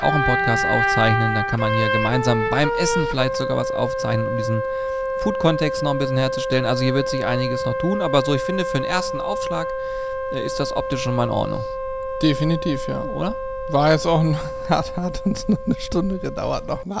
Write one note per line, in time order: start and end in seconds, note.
0.00 1.58 G4
1.58 2.11 C5
2.11 2.62 A4
2.62 3.14 A#4
3.16 16.83 C5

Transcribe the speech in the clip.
auch einen Podcast aufzeichnen. Dann kann man hier gemeinsam beim Essen vielleicht sogar was aufzeichnen, um diesen Food-Kontext noch ein bisschen herzustellen. Also hier wird sich einiges noch tun, aber so ich finde, für den ersten Aufschlag äh, ist das optisch schon mal in Ordnung, Definitiv, ja. oder? War jetzt auch, ein, hat, hat uns noch eine Stunde gedauert nochmal.